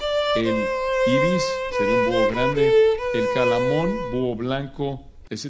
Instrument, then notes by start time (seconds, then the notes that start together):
violin
0.00 D5
0.43 C5
1.71 B4
2.10 C5
2.33 B4
2.55 A4
2.97 B4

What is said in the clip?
el ibis, sería un búho grande, el calamón, búho blanco, ese